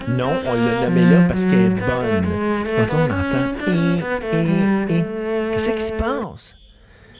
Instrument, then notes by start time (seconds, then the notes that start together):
cello
0.00 C#4
0.24 C4
0.45 A#3
0.87 F3
1.32 F#3
1.80 B3
2.01 A3
2.24 G#3
2.66 A3
2.88 B3
3.09 C#4
3.59 D4
3.75 C#4
4.00 B3
4.21 A3
4.47 G3
4.87 A3